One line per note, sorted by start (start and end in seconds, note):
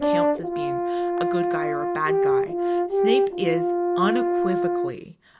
0.00 0.40 D4
0.42 2.04 F4
2.04 2.46 G4
2.48 2.89 F4
2.89 3.30 G4
3.31 4.95 F4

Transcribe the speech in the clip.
counts as being a good guy or a bad guy. Snape is unequivocally